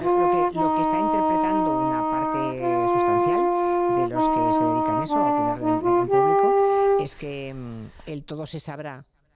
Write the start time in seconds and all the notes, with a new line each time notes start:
0.00 F4
0.52 D#4
2.57 F4
4.10 D#4
5.06 D4
5.59 D#4
5.81 F4
6.06 G4